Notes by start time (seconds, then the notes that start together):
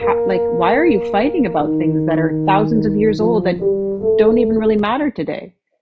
0.00 A#3
1.58 D#3
3.19 F3
3.59 G3
4.01 A3